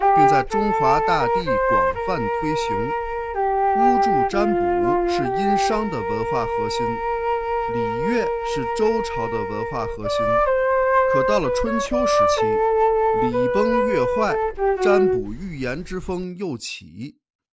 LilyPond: \new Staff \with { instrumentName = "flute" } { \time 4/4 \tempo 4 = 126 g'4 a'4. ais'8 c''4 | ais'2. g'4~ | g'4 f'2 g'4 | ais'1~ |
ais'1~ | ais'4 d''4 c''2 | b'8 cis''8 d''4 a'2 | b'2 a'8 g'8 fis'4 | }